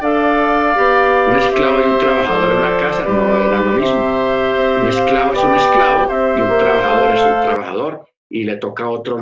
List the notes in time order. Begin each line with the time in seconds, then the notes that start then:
0.00 D4 A4 D5 F5
0.75 B3 G4
1.51 C4 C5 E5
2.25 F3 A4 D5
3.03 G3 G4 B4
3.79 C3 C5 E5
4.55 C4
4.93 F5
5.32 B3 D5 G5
6.07 C4 C5 E5
6.48 A#3
6.81 A3 A4 F5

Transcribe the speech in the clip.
Un esclavo y un trabajador en una casa no eran lo mismo. Un esclavo es un esclavo y un trabajador es un trabajador y le toca otros